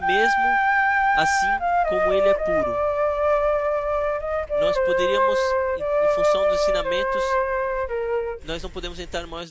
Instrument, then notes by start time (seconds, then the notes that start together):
flute
0.00 G5
1.59 F5
1.84 D#5
2.10 D5
2.37 D#5
2.61 D5
4.19 D#5
4.49 D5
4.74 C5
5.79 D5
6.83 C5
7.88 A#4